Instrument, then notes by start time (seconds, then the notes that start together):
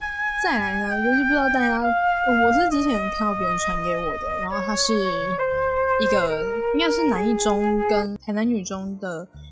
flute
0.00 G#5
0.90 G5
1.81 F5
2.70 D#5
4.50 C#5
5.38 C5
6.28 A#4
7.14 G#4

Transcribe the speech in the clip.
再来呢，就是不知道大家，我我是之前看到别人传给我的，然后他是一个应该是南一中跟台南女中的